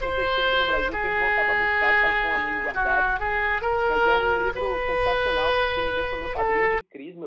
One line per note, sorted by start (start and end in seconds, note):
0.00 0.91 C5
0.92 2.74 G#4
2.74 3.19 F#4
3.19 3.61 G#4
3.61 4.52 A#4
4.55 6.36 B4
6.36 6.81 A4